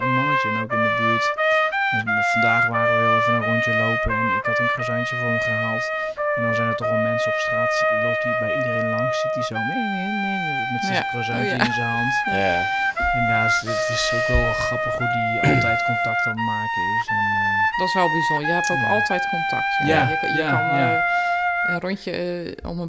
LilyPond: \new Staff \with { instrumentName = "trumpet" } { \time 4/4 \tempo 4 = 88 c''4 d''4 dis''8 g''8 f''4 | d''4 dis''4 c''8 d''8 dis''4~ | dis''4 d''4 dis''2~ | dis''2 g''2~ |
g''4 gis''4 g''4 f''4 | dis''2 f''2 | ais''4 a''4 ais''4 gis''4 | g''2 f''2 | }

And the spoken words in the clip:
een mannetje. En ook in de buurt. Dus, vandaag waren we heel even een rondje lopen. En ik had een croissantje voor hem gehaald. En dan zijn er toch wel mensen op straat. Loopt hij bij iedereen langs. Zit hij zo nee, nee, nee, met zijn Ja. croissantje Oh, ja. in zijn hand. Ja. En ja, het is- het is ook wel grappig hoe die altijd contact aan het maken is. En, eh, Dat is wel bijzonder. Je hebt ook Ja. altijd contact. Ja. Ja, je, kan- je ja, kan ja. eh, een rondje eh, om een